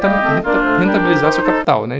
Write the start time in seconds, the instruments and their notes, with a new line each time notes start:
0.00 bassoon G3, clarinet A#3, oboe G4, flute D#5
0.21 bassoon A3, clarinet C4
0.43 bassoon A#3, clarinet D4, oboe F4, flute D5
0.60 bassoon A3, flute C5
0.83 bassoon G3, oboe G4, flute A#4
1.02 bassoon F3
1.21 bassoon D#3, clarinet D#4, flute C5
1.43 bassoon D#4, oboe A4